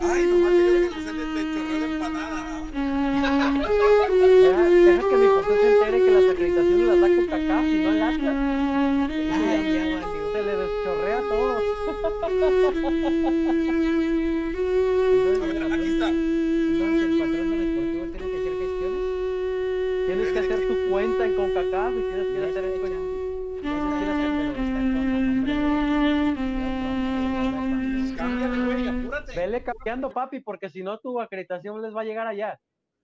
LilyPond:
\new Staff \with { instrumentName = "viola" } { \time 4/4 \tempo 4 = 66 f'4 dis'2 cis'4 | gis'8 fis'8 f'8 g'8 gis'8 fis'8 f'4 | dis'4 cis'4 dis'4 gis'4~ | gis'4. fis'8 e'2 |
fis'4 e'2. | fis'1~ | fis'2 d'4 c'4 | d'4 c'2 b4 | }